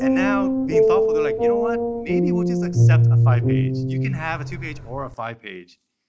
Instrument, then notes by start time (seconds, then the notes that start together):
tuba
0.00 C4
0.71 A3
1.38 A#3
2.07 F3
2.74 A#2
3.43 C3